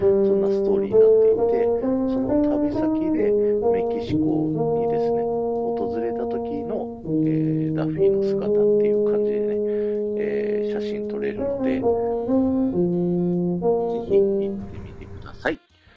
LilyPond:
\new Staff \with { instrumentName = "tuba" } { \time 4/4 \tempo 4 = 132 g2 a4 ais4 | c'4 d'4 dis'4 gis4 | ais4 dis4 ais2~ | ais2.~ ais8 dis8~ |
dis4. g4 gis4.~ | gis1~ | gis4 cis'8 c'8 ais4 c'4 | f2 ais4 g4 | }